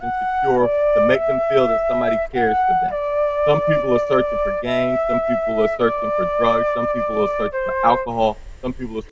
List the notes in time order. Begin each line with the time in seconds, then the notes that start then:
0.00 F#5
0.59 D5
1.12 E5
2.33 F#5
2.90 D5
4.63 E5
5.78 D5
7.52 C5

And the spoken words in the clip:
and secure, to make them feel that somebody cares for them. Some people are searching for gangs, some people are searching for drugs, some people are searching for alcohol, some people are